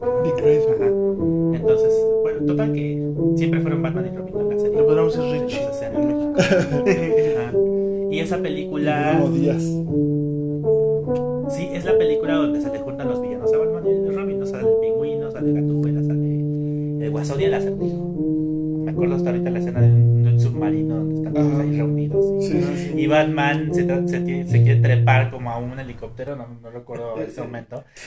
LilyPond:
\new Staff \with { instrumentName = "tuba" } { \time 4/4 \tempo 4 = 76 b8 a8 g8 e8 a4 d4 | e4 fis8 gis8 a8 b8 cis'8 d'8 | cis'8 b8 a8 g4 fis4 e8~ | e8 d4 a8 b8 cis'8 a8 d'8 |
cis'8 b8 a8 g4 a4 d8~ | d2 g8 f8 dis4 | f4 ais,4 dis4 d4 | g8 f8 dis4 f4 ais,4 | }